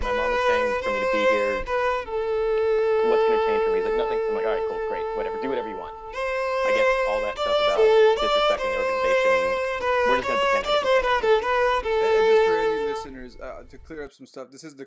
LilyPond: \new Staff \with { instrumentName = "violin" } { \time 4/4 \tempo 4 = 147 b'2 c''2 | b'4 a'2.~ | a'1~ | a'2. c''4~ |
c''2 d''4 a'4 | d''4 c''2. | b'4 cis''4 d''8 c''8 b'8 a'8 | b'4 a'2. | }